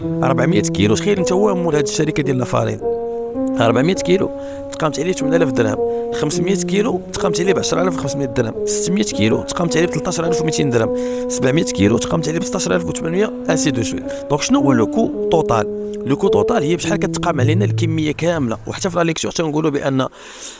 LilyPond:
\new Staff \with { instrumentName = "tuba" } { \time 4/4 \tempo 4 = 107 e2 b4 gis4 | fis4 ais4 c'4 cis'4~ | cis'4~ cis'16 c'4 ais4 f8.~ | f16 fis8 gis8 ais8 c'8 cis'4 gis8.~ |
gis16 cis'4 b4 ais4 b8.~ | b1 | c'4 cis'4 d'4 gis4~ | gis4 a4 e4 a,4 | }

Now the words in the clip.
400 كيلو تخيل انت هو مول هذه الشركة ديال la farine 400 كيلو تقامت عليه 8000 درهم. 500 كيلو تقامت عليه ب 10500 درهم. 600 كيلو تقامت عليه ب 13200 درهم. 700 كيلو تقامت عليه ب 16800 ainsi de suite donc شنو هو le coût total؟ le coût total هي بشحال كتقام علينا الكمية كاملة. وحتى في la lecture تنقولوا بأن